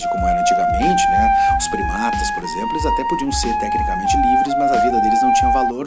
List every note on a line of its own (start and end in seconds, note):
0.00 0.79 F5
0.79 1.58 G5
1.58 2.40 G#5
2.42 3.24 A#5
3.26 4.05 G#5
4.05 4.46 G5
4.48 4.89 F5
4.89 5.71 G5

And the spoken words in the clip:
de como era antigamente, né? Os primatas, por exemplo, eles até podiam ser tecnicamente livres, mas a vida deles não tinha valor